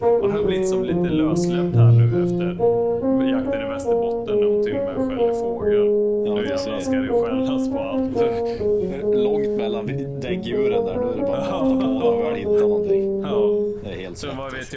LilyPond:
\new Staff \with { instrumentName = "tuba" } { \time 4/4 \tempo 4 = 140 ais8 gis8 fis4 f8 dis8 f4 | ais,4 f4 ais4 c'4 | cis'4 ais4 gis4 cis'8 c'8 | ais4 gis2 cis'4 |
c'8 ais8 c'4 cis'8 c'8 ais4 | gis8 fis8 gis2 cis4 | fis8 gis8 ais8 b8 cis'4 c'4 | ais4 gis4 g4 gis4 | }